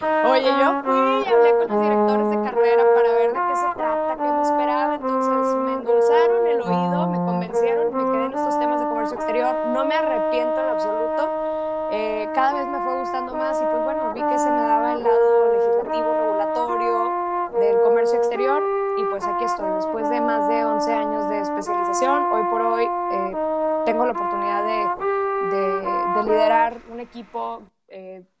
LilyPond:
\new Staff \with { instrumentName = "trombone" } { \time 4/4 \tempo 4 = 72 dis'8 cis'8 c'8 ais8 gis4 ais4 | f'8 dis'8 d'4 c'4 ais4 | f4 ais8 c'8 d'4 dis'4~ | dis'2. f'4 |
dis'4 d'4 ais4 dis'4 | f'4 ais4 g'4 f'8 dis'8 | d'2 f'2 | dis'4 f'4 g'4 f'8 dis'8 | }